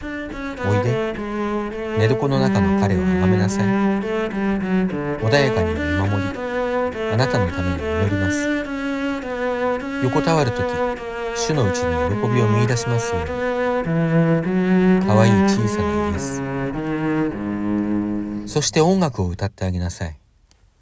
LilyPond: \new Staff \with { instrumentName = "cello" } { \time 4/4 \tempo 4 = 104 d'8 cis'8 b8 a8 gis4 a4 | g4 fis4 g4 a8 g8 | fis8 d8 a4 d'8 cis'8 b4 | a8 b8 cis'8 a8 d'4 cis'4 |
b4 cis'4 b4 ais4 | b4 gis4 ais4 b4 | e4 fis4 g4 gis4 | cis4 dis4 gis,2 | }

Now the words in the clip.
おいで、寝床の中の彼をあがめなさい。穏やかに見守り、あなたのために祈ります。横たわるとき、主のうちに喜びを見出しますように。かわいい小さなイエス。そして音楽を歌ってあげなさい。